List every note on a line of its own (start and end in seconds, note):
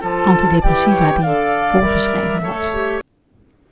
0.00 0.62 F3
0.00 0.61 F4
0.00 0.60 A4
0.00 0.63 A5
0.60 1.23 E3
0.60 1.22 G4
0.60 0.89 D5
0.60 1.23 G5
0.89 1.19 C#5
1.20 1.81 D3
1.20 1.81 A4
1.20 2.40 D5
1.20 1.80 F5
1.80 2.41 G3
1.80 2.41 A#4
1.80 3.00 E5
2.42 3.01 A3
2.42 2.72 A4
2.42 3.01 C#5
2.73 3.01 G4